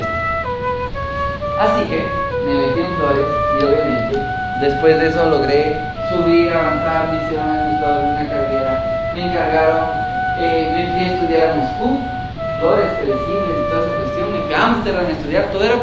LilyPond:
\new Staff \with { instrumentName = "flute" } { \time 4/4 \tempo 4 = 131 e''4 b'4 cis''4 d''4 | cis''4 b'4 cis''4 d''4 | e''4 fis''2.~ | fis''4 e''2. |
fis''2 e''2 | fis''1~ | fis''2. e''4~ | e''8 d''2.~ d''8 | }